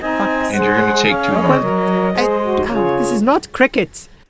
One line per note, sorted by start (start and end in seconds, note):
0.00 0.53 C4
0.00 0.54 D#4
0.00 0.54 D#5
0.00 0.52 G#5
0.52 1.07 G#3
0.52 1.60 G#4
0.52 1.07 C5
0.52 1.06 F#5
1.07 1.61 C#4
1.07 2.14 C#5
1.07 1.33 F5
1.33 2.67 D#5
1.60 2.15 F#3
1.60 2.14 A#4
2.14 2.68 G#3
2.14 2.42 G#4
2.14 2.67 C5
2.42 2.68 F#4
2.68 3.21 C#3
2.68 3.23 F4
2.68 3.23 G#4
2.68 3.21 C#5